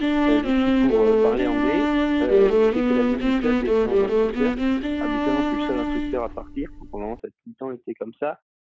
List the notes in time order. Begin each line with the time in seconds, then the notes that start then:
0.00 D4
0.44 C4
0.89 A3
1.38 D4
2.29 G3
2.49 A3
2.72 B3
3.20 C4
3.42 B3
3.66 A3
3.90 G3
4.08 A3
4.35 B3
4.57 C4
4.82 D4